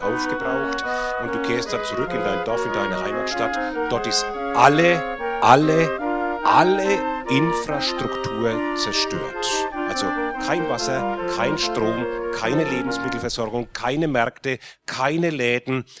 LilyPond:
<<
  \new Staff \with { instrumentName = "flute" } { \time 4/4 \tempo 4 = 145 b'4 cis''4 dis''4 cis''4 | dis''4 f''4 cis''4 dis''4 | f''4 fis''4. f''4.~ | f''8 g''4 dis''4 f''4 g''8~ |
g''8 a''4 ais''4 g''8 a''16 g''16 ais''8~ | ais''2~ ais''8 a''4 g''8~ | g''2 f''4 c''4 | f''8 dis''8 cis''4 c''8 ais'4. | }
  \new Staff \with { instrumentName = "oboe" } { \time 4/4 fis'1 | b'8. ais'16 b'4 ais'4. gis'8~ | gis'4 ais'8 c''4 cis''4.~ | cis''4. c''4 ais'4.~ |
ais'8 c''4 d''4 dis''4.~ | dis''8 d''4. c''4. d''8~ | d''4 c''4. ais'8 a'8 ais'8 | c''4. ais'8 a'4 f'4 | }
  \new Staff \with { instrumentName = "clarinet" } { \time 4/4 dis'4 cis'4 b4 cis'4 | gis'8 fis'8 gis'4 fis'8 f'8 fis'4 | f'8 dis'4 gis'2~ gis'8~ | gis'8 ais'4 g'4 f'4 dis'8~ |
dis'4. f'4 dis'8 f'8 g'8~ | g'8 f'4 g'4 gis'8 g'8 f'8 | d'4 dis'4 f'2~ | f'2 dis'8 cis'4. | }
  \new Staff \with { instrumentName = "bassoon" } { \time 4/4 b4 ais4 b4 ais4 | gis4 f4 ais8 gis8 fis8 c'8 | cis'8 c'8 ais8 gis4 cis'4 c'8~ | c'8 ais4 c'4 d'4 dis'8~ |
dis'8 c'4 ais4 c'4.~ | c'8 d'4 dis'4 f'8 dis'8 d'8 | c'8 ais8 c'8 ais8 a8 g8 f8 g8 | a8 f8 ais4 f4 ais,4 | }
>>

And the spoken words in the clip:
aufgebraucht und du kehrst dann zurück in dein Dorf, in deine Heimatstadt, dort ist alle, alle, alle Infrastruktur zerstört. Also kein Wasser, kein Strom, keine Lebensmittelversorgung, keine Märkte, keine Läden,